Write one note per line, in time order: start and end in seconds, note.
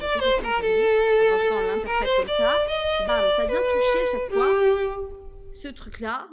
0.00 0.19 D5
0.19 0.40 C5
0.43 0.61 A#4
0.61 1.84 A4
1.85 2.04 A#4
2.04 2.24 C5
2.27 2.67 D5
2.67 3.07 D#5
3.07 3.48 D5
3.48 4.29 B4
4.29 5.10 G4